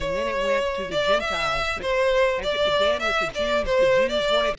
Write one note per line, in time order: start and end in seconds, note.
0.00 0.91 C#5
0.91 1.20 D5
1.20 1.80 E5
1.81 2.42 C5
2.42 2.99 D5
2.99 3.29 E5
3.34 3.64 D5
3.65 4.09 C5
4.09 4.54 D5